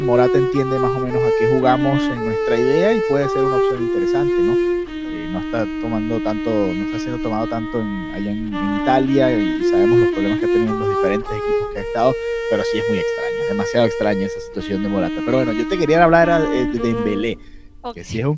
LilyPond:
\new Staff \with { instrumentName = "viola" } { \time 4/4 \tempo 4 = 111 fis'4 g'4 a'4 d'4 | a'2 g'4 f'4~ | f'4 dis'2.~ | dis'2.~ dis'8. d'16~ |
d'8. dis'4 f'4 dis'8 f'8 g'16~ | g'8. gis'4 ais'2~ ais'16~ | ais'2. dis'4~ | dis'2 d'4 ais4 | }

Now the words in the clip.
Morata entiende más o menos a qué jugamos en nuestra idea y puede ser una opción interesante, ¿no? Mm. Eh, no está tomando tanto, no está siendo tomado tanto en, allá en, en Italia y, y sabemos los problemas que ha tenido en los diferentes equipos que ha estado, pero sí es muy extraño, es demasiado extraña esa situación de Morata. Pero bueno, yo te quería hablar era, eh, de Dembélé, Ok. que sí, es un-